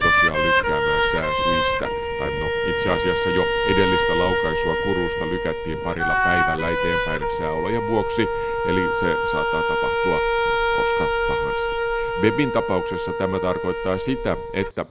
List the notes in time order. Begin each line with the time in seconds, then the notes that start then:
0.00 D5
0.33 C5
0.63 A#4
1.21 C5
1.83 A#4
5.97 F#4
6.58 B4
7.20 A#4